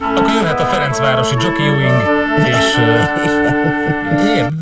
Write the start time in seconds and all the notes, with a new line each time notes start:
0.00 A3 C#4 E4 A4
0.45 G#3 B3 B4
0.88 A3 C#5
1.34 E4 A4
1.58 G3
1.79 F#3 A3 D5
2.03 D3 D4
2.25 A3 E5
2.48 C#4
2.70 D3 D4 F#5
4.04 D4 F5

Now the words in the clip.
Akkor jöhet a Ferencvárosi jockeying, és ér,